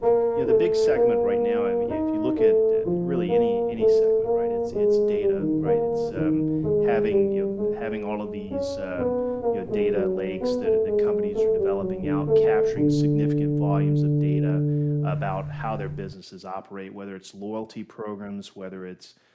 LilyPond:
\new Staff \with { instrumentName = "tuba" } { \time 4/4 \tempo 4 = 127 ais4 a4 ais2 | dis'4 a4 f4 ais4 | a4 ais4 gis4 g8 dis8 | ais4 dis4 gis4 g4 |
gis2 cis'4 b4 | ais8 gis8 fis4 b8 a8 gis4 | a8 g8 fis8 d8 a4 d4~ | d1 | }